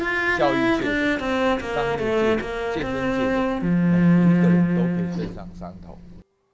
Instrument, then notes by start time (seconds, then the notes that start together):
cello
0.00 F4
0.40 E4
0.82 D4
1.19 C4
1.60 A#3
1.99 A3
2.40 A#3
2.81 C4
3.61 F3